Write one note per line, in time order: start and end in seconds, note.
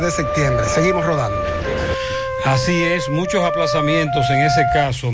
0.00 1.62 D5
1.63 3.24 C5
3.24 4.05 D5
4.05 4.85 F5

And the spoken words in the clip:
de septiembre. Seguimos rodando. Así es, muchos aplazamientos en ese caso.